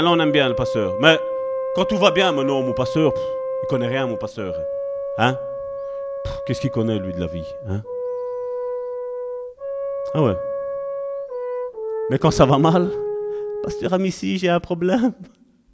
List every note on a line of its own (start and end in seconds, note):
0.00 4.35 C5
4.36 7.83 C#5
7.83 9.57 B4
9.57 11.29 C#5
11.29 11.72 B4
11.74 12.17 A4
12.19 13.93 G#4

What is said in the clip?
Là, on aime bien le pasteur. Mais quand tout va bien, mais non, mon pasteur, pff, il connaît rien, mon pasteur. Hein? Qu'est-ce qu'il connaît, lui, de la vie hein? Ah ouais. Mais quand ça va mal, pasteur Amici, j'ai un problème.